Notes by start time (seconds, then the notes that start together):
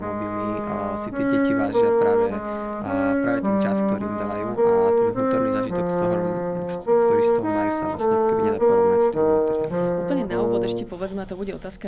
0.00 G#3
1.10 C#4
1.72 A#3
2.29 G#3
2.84 C#4
3.41 G3
3.98 G#3
4.55 A#3
5.14 C4
5.68 F3
6.85 A#3
7.41 D#4
7.98 A3
8.58 A#3
9.12 D#3
9.69 F3
10.27 A#2